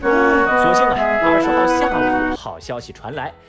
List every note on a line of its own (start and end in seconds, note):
0.00 0.48 A#3
0.00 0.47 C#4
0.00 0.96 F#4
0.00 0.46 C#5
0.46 0.95 B3
0.46 1.19 B3
0.46 0.93 D#5
0.95 1.18 G#3
0.95 1.43 G#4
0.95 1.42 E5
1.19 1.45 E3
1.19 1.89 E4
1.42 1.90 B3
1.42 1.66 A4
1.42 2.36 F#5
1.69 1.79 B4
1.79 1.90 C#5
1.89 2.36 B2
1.89 2.36 D#4
1.89 2.11 B4
2.11 2.34 F#4